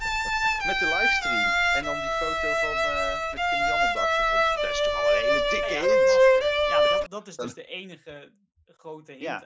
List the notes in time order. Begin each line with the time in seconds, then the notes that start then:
0.00 A5
0.60 G5
1.21 F5
1.83 E5
3.37 F5
3.96 E5
4.56 D5
5.81 C5
6.41 D5